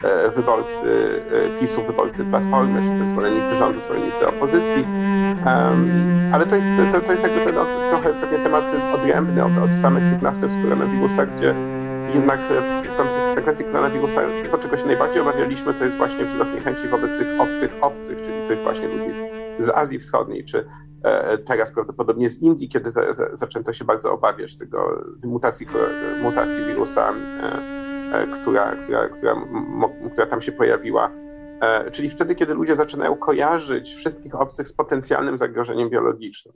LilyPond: \new Staff \with { instrumentName = "cello" } { \time 4/4 \tempo 4 = 56 ais4 a4 g4 c'8 ais8 | a8 g8 f4 g8 a8 b8 c'8~ | c'8 f4 g4 c4 c'8 | b8 a4 b4 cis'4 d'8~ |
d'8 a2 d4.~ | d1 | d'4 cis'2 d'4~ | d'1 | }